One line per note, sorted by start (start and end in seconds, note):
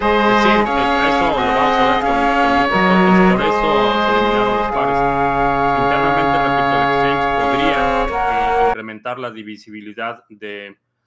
0.00 0.67 G#3
0.00 2.68 G#4
0.00 0.64 C5
0.00 0.66 D#5
0.64 1.33 C#4
0.64 1.31 C#5
0.64 1.33 F5
1.33 2.01 C4
1.33 2.04 D#5
1.33 2.00 F#5
2.00 2.69 C#4
2.00 3.37 C#5
2.00 2.67 F5
2.68 3.37 F#3
2.68 3.36 A#4
2.68 4.69 D#5
3.36 4.72 G#3
3.36 8.08 G#4
3.36 4.72 C5
4.69 7.40 C#3
4.69 8.74 C#5
4.69 8.06 F5
7.40 7.74 C#4
7.74 8.08 C4
8.08 8.74 A#3
8.08 8.74 A#4
8.08 8.74 F#5